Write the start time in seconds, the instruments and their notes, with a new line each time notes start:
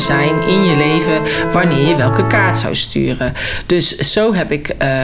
0.00 tuba E3, trombone E4, horn A4, trumpet C5
0.67 tuba D#3, trombone F#4
1.02 trombone A3
1.31 tuba E3, trombone E4, trumpet B4
1.65 horn G#4
1.86 trombone D4
1.99 tuba A2, trombone C#4, horn E4, trumpet A4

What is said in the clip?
zijn in je leven wanneer je welke kaart zou sturen. Dus zo heb ik